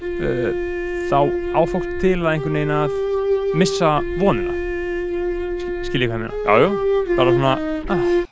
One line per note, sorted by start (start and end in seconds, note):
0.00 2.35 F4
2.35 3.93 G4
3.94 6.28 F4
6.28 6.67 G#4
6.67 7.06 G4
7.06 7.42 F4
7.42 7.82 D#4
7.88 8.25 F4